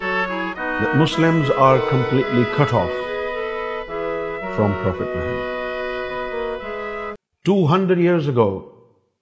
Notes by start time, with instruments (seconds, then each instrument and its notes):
0.00 bassoon F#3, clarinet F#4, oboe A4, trumpet C#5
0.27 clarinet E4, oboe G#4
0.54 bassoon B3, clarinet D#4, oboe F#4, trumpet D#5
0.80 bassoon A#3
1.09 bassoon G#3, clarinet E4, oboe B4, trumpet E5
1.38 clarinet G#4
1.64 bassoon D#3, clarinet A4, trumpet F#5
2.19 bassoon G#3, clarinet G#4, trumpet E5
2.48 bassoon A3
2.75 bassoon B3, clarinet F#4, trumpet D#5
3.03 clarinet G#4
3.32 clarinet A4
3.86 bassoon E3, clarinet G#4, trumpet E5
4.40 bassoon F#3, clarinet F#4, oboe A#4
4.92 bassoon B2, oboe B4, trumpet D#5
6.07 bassoon B3
6.30 bassoon A#3
6.59 bassoon G#3, clarinet G#4, trumpet E5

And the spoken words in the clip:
that Muslims are completely cut off from Prophet Muhammad. 200 years ago,